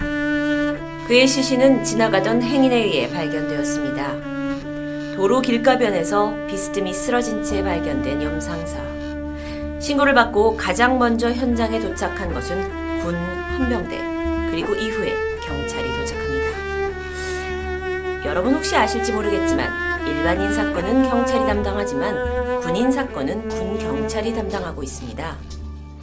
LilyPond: \new Staff \with { instrumentName = "cello" } { \time 4/4 \tempo 4 = 78 d'4 e'2. | d'4. cis'8 d'2~ | d'1~ | d'2. e'8 f'8 |
g'8 e'8 f'4 e'4 a'4 | ais'4 a'8 g'8 fis'2 | g'4 e'8 f'8 e'8 d'8 c'4 | b2 a2 | }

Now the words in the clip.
그의 시신은 지나가던 행인에 의해 발견되었습니다. 도로 길가변에서 비스듬히 쓰러진 채 발견된 염상사. 신고를 받고 가장 먼저 현장에 도착한 것은 군 헌병대, 그리고 이후에 경찰이 도착합니다. 여러분 혹시 아실지 모르겠지만 일반인 사건은 경찰이 담당하지만 군인 사건은 군 경찰이 담당하고 있습니다.